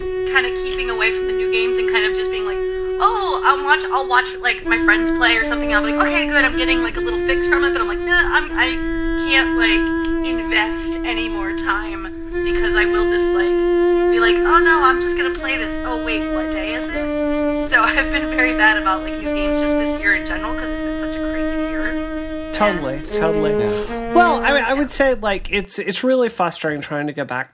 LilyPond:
\new Staff \with { instrumentName = "viola" } { \time 4/4 \tempo 4 = 78 fis'1~ | fis'2 e'4 d'4~ | d'8 e'8 f'2 e'4~ | e'1 |
f'1 | dis'2 d'4 dis'4~ | dis'4 d'4 dis'2~ | dis'2 gis4 ais4 | }